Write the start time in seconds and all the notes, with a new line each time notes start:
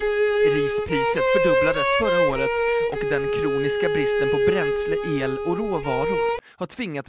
0.00 G#4
0.88 A#4
1.15 C5
1.73 C#5
2.02 C5
2.34 A#4
2.93 G#4
5.83 A#4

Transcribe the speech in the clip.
Rispriset fördubblades förra året och den kroniska bristen på bränsle, el och råvaror har tvingat